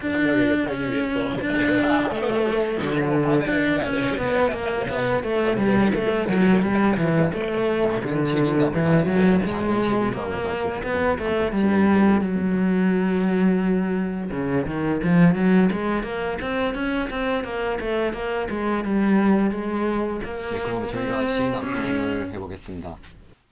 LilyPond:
\new Staff \with { instrumentName = "cello" } { \time 4/4 \tempo 4 = 86 d'4 cis'4 d'4 a4 | d4 d'8 cis'8 b8 ais8 b8 a8 | g8 a8 fis8 g8 e8 a4 d8~ | d8 e8 fis8 gis4 ais4 b8 |
a8 g4 fis2~ fis8~ | fis8 cis8 dis8 f8 fis8 gis8 ais8 c'8 | cis'8 c'8 ais8 a8 ais8 gis8 g4 | gis4 ais4 c'4 cis'4 | }